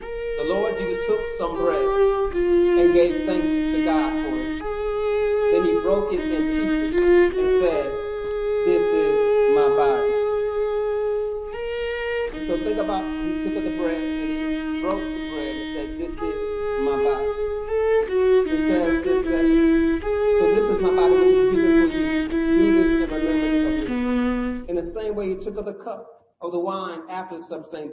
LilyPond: \new Staff \with { instrumentName = "viola" } { \time 4/4 \tempo 4 = 78 ais'2 g'4 f'4 | dis'2 gis'2 | dis'4 f'8 fis'8 gis'2~ | gis'2. ais'4 |
dis'1~ | dis'4 gis'2 a'8 fis'8 | dis'8 e'16 fis'16 e'4 gis'4 fis'4 | e'8 dis'8 e'4 dis'4 b4 | }